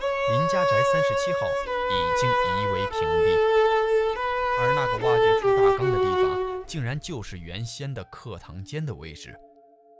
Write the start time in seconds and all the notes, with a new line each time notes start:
0.00 C#5
1.66 B4
2.90 A4
4.15 B4
5.01 A4
5.41 G4
5.81 F#4